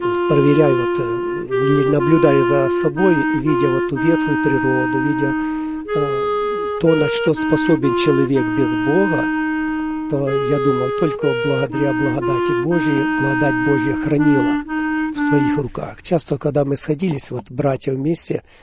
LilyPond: \new Staff \with { instrumentName = "clarinet" } { \time 4/4 \tempo 4 = 123 f'2. g'4 | f'2 dis'4 f'4 | dis'1 | gis'2 ais'4 dis'4 |
f'4 dis'2.~ | dis'4 gis'2 ais'4 | dis'4 f'4 dis'2~ | dis'4 d'4 dis'4 d'4 | }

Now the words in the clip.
проверяя вот, э, или наблюдая за собой, видя вот ту ветхую природу, видя то, на что способен человек без Бога, то я думал, только благодаря благодати Божьей, благодать Божья хранила в своих руках. Часто, когда мы сходились, вот братья вместе,